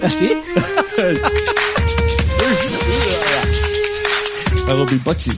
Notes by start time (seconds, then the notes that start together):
0.00 D#4
0.45 F4
0.66 G4
0.90 G#4
1.77 A#4
2.27 C5
2.69 A#4
3.11 G#4
4.51 F#4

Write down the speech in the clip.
¿Así? Hago pimpachi.